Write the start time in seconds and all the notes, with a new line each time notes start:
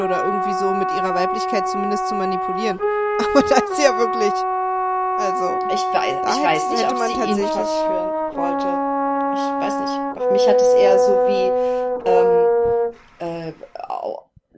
0.00 F#4
2.79 G#4
3.69 F#4
7.40 D#4
8.32 C#4
10.15 B3
12.00 A#3